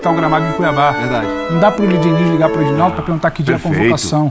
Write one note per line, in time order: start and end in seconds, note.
0.00 0.59 C#4
0.00 0.58 E4
0.00 1.20 A4
0.00 0.60 E5
0.58 1.48 D4
0.58 1.19 D4
0.58 1.20 F#5
1.20 1.80 G#3
1.20 1.80 B4
1.20 1.79 E5
1.50 1.76 B3
1.76 2.96 E4
1.76 2.39 D5
1.83 2.41 E3
1.83 2.09 A4
2.09 2.39 G#4
2.40 3.01 A3
2.40 3.01 A4
2.40 3.00 C#5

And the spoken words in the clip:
está o gramado em Cuiabá. Verdade. Não dá para o Diniz ligar para o Edinaldo ah, para perguntar que dia é a convocação.